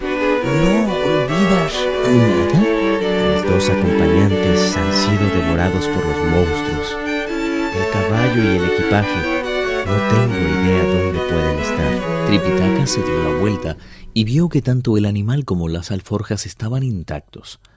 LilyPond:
<<
  \new Staff \with { instrumentName = "violin" } { \time 4/4 \tempo 4 = 140 b'4 cis''4 d''4 e''4 | d''2 cis''4 d''4 | b'4 a'4 d''4 e''4~ | e''4 fis''2.~ |
fis''8 g''8 a''2 g''4 | fis''4 g''4 fis''4 e''4 | fis''4 cis''4 dis''4 e''8 dis''8 | cis''2 b'2 | }
  \new Staff \with { instrumentName = "violin" } { \time 4/4 fis'8 gis'8 ais'4 b'4 cis''4 | b'2 a'2 | g'8 fis'16 g'16 e'4 a'4 b'4 | a'1~ |
a'2 cis''4 d''8 a'8~ | a'4 b'8 cis''8 d''8 cis''8 b'4 | ais'2 b'2~ | b'4 ais'4 fis'2 | }
  \new Staff \with { instrumentName = "viola" } { \time 4/4 d'4 e'4 fis'4 g'4 | fis'4 f'4 e'4 d'4~ | d'4 cis'4 d'2 | cis'4 d'2.~ |
d'4 e'4 a'4 d'8 e'8 | fis'8 e'8 d'8 e'8 fis'4 g'4 | cis'4 fis'2 b4 | gis'4 fis'8 e'8 dis'2 | }
  \new Staff \with { instrumentName = "cello" } { \time 4/4 b2. ais4 | b8 a8 gis4 a8 g8 fis4 | g2 fis4 g4 | a4 d2. |
d'4 cis'4 a4 b8 cis'8 | d'8 cis'8 b4. a8 g4 | fis2 b4 gis8 fis8 | e4 fis4 b,2 | }
>>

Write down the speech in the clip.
¿No olvidas nada? Mis dos acompañantes han sido devorados por los monstruos. El caballo y el equipaje, no tengo idea dónde pueden estar. Tripitaka se dio la vuelta y vio que tanto el animal como las alforjas estaban intactos.